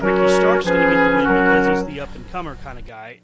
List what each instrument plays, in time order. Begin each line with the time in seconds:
0.00 bassoon F#3, oboe C#4, clarinet F#4, flute A#4
0.63 bassoon F3, clarinet C#4, oboe G#4, flute B4
1.23 bassoon F#3, oboe F#4, flute A#4